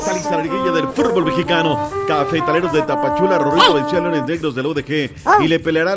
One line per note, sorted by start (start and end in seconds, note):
0.00 0.22 D#4
0.22 0.46 D4
0.46 0.94 C4
0.94 1.18 A#3
1.22 1.44 C4
1.44 1.90 D4
1.90 2.37 G4
2.37 2.61 F4
2.62 2.74 E4
2.75 2.87 D#4
2.87 4.31 D4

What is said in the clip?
Esta lista liguilla del fútbol mexicano. Cafetaleros de Tapachula, Rorrito venció a Leones Negros de la UDG y le peleará a